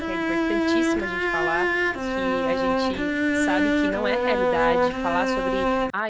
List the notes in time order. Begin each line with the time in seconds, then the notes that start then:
0.00 E4
1.00 F4
1.94 C4
2.97 D4
3.93 B3
4.91 C4